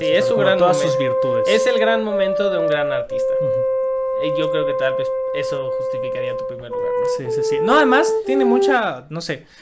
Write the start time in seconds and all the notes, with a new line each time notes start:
0.00 C5
2.08 D5
3.09 C5
6.69 B4
7.24 A4
8.25 G4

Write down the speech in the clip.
Sí, es su gran todas sus virtudes. Es el gran momento de un gran artista. Y yo creo que tal vez eso justificaría tu primer lugar, ¿no? Sí, sí, sí. No, además tiene mucha, no sé,